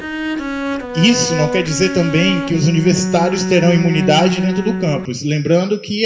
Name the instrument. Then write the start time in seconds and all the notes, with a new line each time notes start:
cello
0.00 D#4
0.38 C#4
0.80 B3
1.67 C#4
2.51 F#3